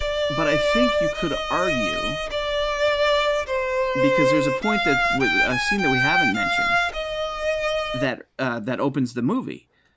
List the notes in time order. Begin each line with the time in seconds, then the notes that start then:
0.00 D5
1.14 D#5
2.30 D5
3.46 C5
4.62 F5
5.19 G5
5.50 G#5
5.78 G5
6.34 F5
6.93 D#5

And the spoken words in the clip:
but I think you could argue because there's a point that a scene that we haven't mentioned that uh, that opens the movie